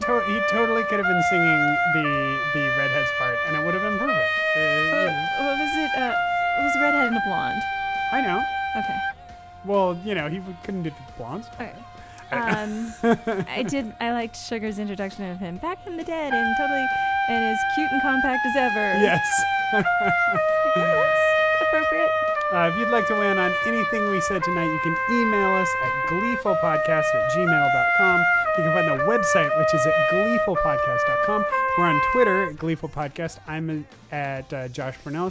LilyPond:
\new Staff \with { instrumentName = "trumpet" } { \time 4/4 \tempo 4 = 59 d''4 f''4 d''2 | dis''4 g''4 f''4 g''4~ | g''4 f''2.~ | f''1 |
g''2 gis''4 g''8 f''8 | dis''2 d''2 | c''2 dis''4 f''4 | dis''8 d''8 dis''4 d''4 c''4 | }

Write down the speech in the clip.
to- he totally could have been singing the the redheads part, and it would have been perfect. Uh, Uh, you know, What was it? Uh, it was a redhead and a blonde. I know. Okay. Well, you know, he couldn't do the blondes. Okay. Um, I did. I liked Sugar's introduction of him back from the dead and totally, and as cute and compact as ever. Yes. Like, oh, that's appropriate. Uh, if you'd like to weigh in on anything we said tonight, you can email us at gleefulpodcast at gmail.com. You can find the website, which is at gleefulpodcast.com. We're on Twitter at gleefulpodcast. I'm at uh, Josh Burnell.